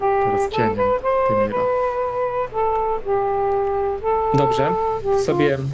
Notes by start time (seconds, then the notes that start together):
0.00 G4
0.51 A4
0.75 B4
1.02 C5
1.49 B4
2.51 A4
3.02 G4
4.00 A4
5.00 G4
5.25 F4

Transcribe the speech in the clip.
teraz cieniem Tymira. Dobrze. Ty sobie